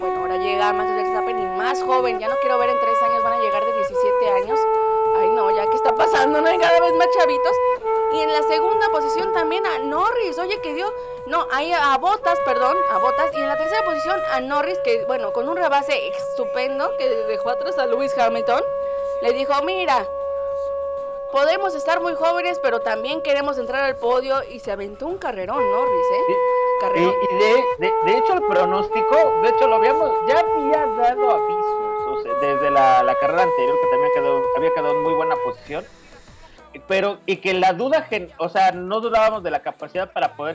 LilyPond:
\new Staff \with { instrumentName = "saxophone" } { \time 4/4 \tempo 4 = 54 fis'2 cis''4. b'8 | a'2 b'4 a'4~ | a'4 b'2 cis''4 | dis''4 cis''2.~ |
cis''1~ | cis''2. b'4~ | b'4 a'8 gis'8 a'2 | gis'4 cis''4 b'2 | }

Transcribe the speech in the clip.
Bueno, ahora llega Max Verstappen y más joven, ya no quiero ver en tres años, van a llegar de 17 años. Ay no, ya que está pasando, ¿no? Cada vez más chavitos. Y en la segunda posición también a Norris, oye, que dio, no, ahí a Botas, perdón, a Botas. Y en la tercera posición a Norris, que bueno, con un rebase estupendo, que dejó atrás a Lewis Hamilton, le dijo, mira, podemos estar muy jóvenes, pero también queremos entrar al podio. Y se aventó un carrerón, Norris, ¿eh? Sí. Carrerón. Y, de, de, de hecho el pronóstico, de hecho lo habíamos, ya había dado avisos, o sea, desde la, la carrera anterior que también quedó, había quedado en muy buena posición, pero y que la duda, gen- o sea, no dudábamos de la capacidad para poder